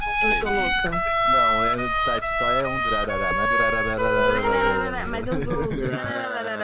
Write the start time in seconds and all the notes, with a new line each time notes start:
0.00 G#5
0.45 F#5
0.91 E5
1.77 D#5
2.21 E5
2.63 D#5
3.08 C#5
3.97 B4
4.42 A#4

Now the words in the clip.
Não sei, eu tô louca. Não, sei. não é, Tati, só é um durarara, não é durarara. Durarara, mas eu uso.